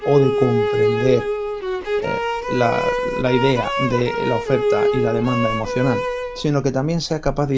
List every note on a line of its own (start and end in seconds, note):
0.00 1.61 G#4
1.61 1.81 F#4
1.85 2.02 G#4
2.02 2.42 A#4
2.42 3.23 B4
3.24 3.54 A#4
3.55 3.64 B4
3.64 3.91 C#5
3.91 4.01 B4
4.05 4.45 A#4
4.45 5.24 G#4
5.24 5.64 C#5
5.64 6.45 B4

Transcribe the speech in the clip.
o de comprender eh, la, la idea de la oferta y la demanda emocional, sino que también sea capaz de